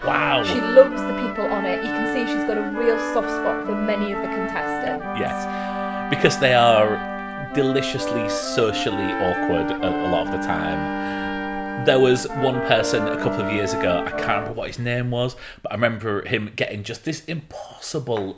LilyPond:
<<
  \new Staff \with { instrumentName = "flute" } { \time 4/4 \tempo 4 = 132 d''2 e''2 | fis''2 d''2 | e''2 fis''4 d''4~ | d''1~ |
d''8 e''4 d''4 e''8 f''8 g''8~ | g''4. fis''4 g''4.~ | g''2. f''8 e''8 | d''4 e''2 d''4 | }
  \new Staff \with { instrumentName = "oboe" } { \time 4/4 fis'8 g'8 a'4 b'4 a'4~ | a'2 gis'4 fis'4 | b'4 a'2 g'4~ | g'1~ |
g'2.~ g'8 a'8~ | a'4 ais'8 c''4 ais'4.~ | ais'2. a'8 g'8 | f'4 ais'4 a'8 g'8 fis'4 | }
  \new Staff \with { instrumentName = "clarinet" } { \time 4/4 d'2. cis'4 | d'1~ | d'4 cis'4 d'8 c'8 b4~ | b1~ |
b8 c'4 d'4 c'8 d'8 e'8~ | e'8 d'2.~ d'8~ | d'2. cis'4 | d'2 cis'4 a4 | }
  \new Staff \with { instrumentName = "bassoon" } { \time 4/4 b4 fis4 g4 a4 | d4 d'8 cis'8 b4 a4 | g4 a4 d4 g4~ | g1~ |
g8 c'4 b4 c'4 cis'8~ | cis'8 d'4 d4 g4.~ | g2. a8 ais8~ | ais8 a8 g4 a4 d4 | }
>>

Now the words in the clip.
Wow. She loves the people on it. You can see she's got a real soft spot for many of the contestants. Yes, because they are deliciously socially awkward a, a lot of the time. There was one person a couple of years ago. I can't remember what his name was, but I remember him getting just this impossible